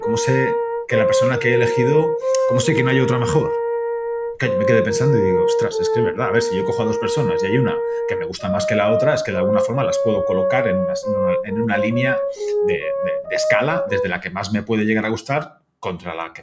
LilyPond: \new Staff \with { instrumentName = "horn" } { \time 4/4 \tempo 4 = 136 ais'2 c''4 ais'4~ | ais'4 c''4 ais'2~ | ais'2 c''4 ais'4~ | ais'4 a'4 ais'2~ |
ais'2. dis''4~ | dis''4 c''4 cis''2~ | cis''4 c''4 ais'8 c''8 cis''4 | gis'4 cis''4 dis''4 cis''8 b'8 | }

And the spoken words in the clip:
¿Cómo sé que la persona que he elegido, cómo sé que no hay otra mejor? Coño, me quedé pensando y digo, ostras, es que es verdad, a ver, si yo cojo a dos personas y hay una que me gusta más que la otra, es que de alguna forma las puedo colocar en una, en una, línea de, de- escala desde la que más me puede llegar a gustar contra la que